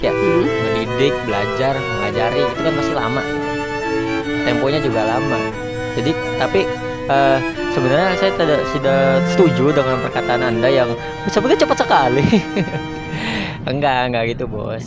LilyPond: <<
  \new Staff \with { instrumentName = "violin" } { \time 4/4 \tempo 4 = 141 b'4 e''4 dis''4 e''4 | fis''4 d''4 e''4 fis''4 | a''4. g''8 fis''4 e''8 a''8~ | a''4 fis''2.~ |
fis''8. gis''4 a''4 f''4 e''16~ | e''8. f''2 e''4 f''16~ | f''8. d''4 g''2~ g''16~ | g''1 | }
  \new Staff \with { instrumentName = "violin" } { \time 4/4 g'4 a'4 b'2 | cis''4 b'4 a'2~ | a'1 | cis''4 b'2.~ |
b'4.~ b'16 d''2 c''16~ | c''1~ | c''8. ais'2.~ ais'16~ | ais'1 | }
  \new Staff \with { instrumentName = "viola" } { \time 4/4 e'2 fis'4 g'4 | fis'2 e'4 d'4~ | d'4 e'4 d'4 e'4~ | e'4 dis'2.~ |
dis'8. e'4 f'4 g'4~ g'16~ | g'8. a'2 g'4 f'16~ | f'4.~ f'16 dis'2~ dis'16~ | dis'1 | }
  \new Staff \with { instrumentName = "cello" } { \time 4/4 e'8 d'8 c'4 b4 ais4~ | ais4 b4 cis'4 d'4~ | d'4 cis'4 d'4 cis'4 | a4 b2.~ |
b8. e'4 d'8 c'8 b4 c'16~ | c'8. f2 c'8 ais8 a16~ | a8. ais4 dis2~ dis16~ | dis1 | }
>>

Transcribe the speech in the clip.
ya Mhm. ngedidik, belajar, mengajari itu kan pasti lama gitu. Temponya juga lama. Jadi tapi eh, sebenarnya saya tidak tidak setuju dengan perkataan Anda yang sepertinya cepat sekali. enggak, enggak gitu, Bos.